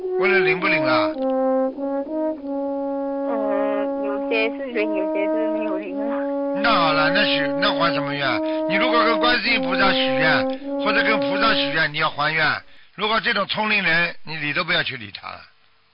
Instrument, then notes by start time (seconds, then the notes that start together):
horn
0.00 F#4
0.57 D#4
1.13 C4
1.75 C#4
2.05 D#4
2.35 C#4
4.70 D#4
5.84 C#4
8.19 D#4
9.44 C4
10.59 C#4